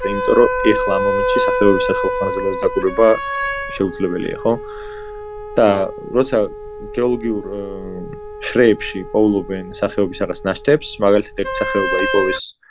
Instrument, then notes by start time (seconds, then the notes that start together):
oboe
0.00 B4
2.85 C#5
3.79 G#4
11.44 C5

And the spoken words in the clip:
და იმიტომ რომ ეხლა ამ მომენტში სახეობების საშუალო ხანგრძლივობის დაკვირვება შეუძლებელია, ხო? და როცა გეოლოგიურ შრეებში პოულობენ სახეობის რაღაც ნაშთებს, მაგალითად ერთი სახეობა იპოვეს